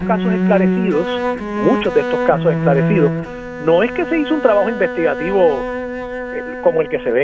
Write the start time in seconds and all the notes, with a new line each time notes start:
0.00 F#3
0.91 B3
1.38 G#3
1.85 B3
2.31 E3
3.24 B3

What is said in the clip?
casos esclarecidos, muchos de estos casos esclarecidos, no es que se hizo un trabajo investigativo como el que se ve